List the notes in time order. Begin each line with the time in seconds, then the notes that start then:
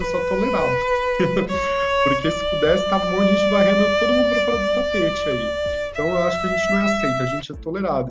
0.00 B4
1.48 C#5
2.21 D5
5.95 E5